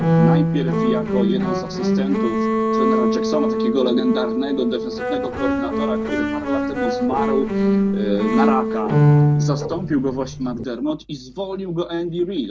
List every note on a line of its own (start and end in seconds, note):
0.00 0.71 E3
0.71 1.06 A3
1.06 1.42 G3
1.43 1.79 F#3
1.79 2.13 G3
2.13 4.98 A3
4.98 5.33 B3
5.36 5.71 C#4
5.71 6.06 A3
6.08 6.43 D4
6.43 6.74 C#4
6.74 7.10 B3
7.16 7.47 A3
7.47 8.19 G3
8.19 8.90 A3
8.90 9.62 D3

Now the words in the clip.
Najpierw jako jeden z asystentów trenera Jacksona, takiego legendarnego defensywnego koordynatora, który parę lat temu zmarł y, na raka. Zastąpił go właśnie McDermott i zwolnił go Andy Reid.